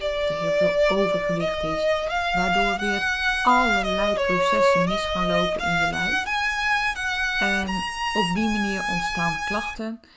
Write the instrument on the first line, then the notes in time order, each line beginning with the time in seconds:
violin
0.00 D5
1.39 D#5
2.09 F5
2.78 F#5
3.48 F5
3.83 D#5
4.17 C#5
4.87 D#5
5.59 F5
5.92 F#5
6.25 G#5
6.95 F#5
7.67 A#5
8.35 G#5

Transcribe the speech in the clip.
dat er heel veel overgewicht is, waardoor weer allerlei processen mis gaan lopen in je lijf. En op die manier ontstaan klachten.